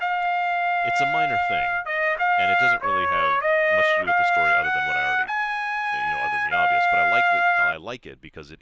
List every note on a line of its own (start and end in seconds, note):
0.00 1.85 F5
1.85 2.16 D#5
2.18 2.80 F5
2.81 3.41 C#5
3.41 4.03 D#5
4.06 4.63 F5
4.63 5.25 F#5
5.27 6.50 G#5
6.50 7.73 F5